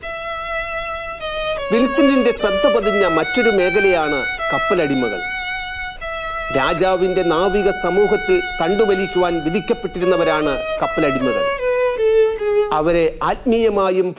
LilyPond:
\new Staff \with { instrumentName = "violin" } { \time 4/4 \tempo 4 = 150 e''2. dis''4 | cis''2 d''4 e''4 | fis''4 g''4 fis''4 e''4 | fis''2. e''4~ |
e''4 fis''2.~ | fis''1~ | fis''4 cis''4 dis''4 e''4 | cis''4 b'4 a'4 gis'4 | }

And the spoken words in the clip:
വിൻസെന്റിന്റെ ശ്രദ്ധ പതിഞ്ഞ മറ്റൊരു മേഖലയാണ് കപ്പലടിമകൾ. രാജാവിന്റെ നാവിക സമൂഹത്തിൽ തണ്ടുവലിക്കുവാൻ വിധിക്കപ്പെട്ടിരുന്നവരാണ് കപ്പലടിമകൾ. അവരെ ആത്മീയമായും